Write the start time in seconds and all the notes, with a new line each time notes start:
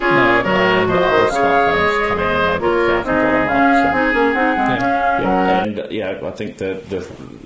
0.00 C#4 F4 G#4 C#5
0.43 F#3 F#4 A#4
0.86 F3 C5 D#5
1.09 D#3
1.29 C#3 G#4 C#5 F5
1.71 G#3 D#5
2.17 C5
2.59 A#3 F4 A#4 C#5
3.03 C4 D#4 G#4 D#5
3.47 C#4 F5
3.91 C4 D#4 G#5
4.12 A#3 C#4
4.33 C4 D#4 F#5
4.55 G#3 C4
4.75 C#4 F5
5.23 F#3 A#4 F#5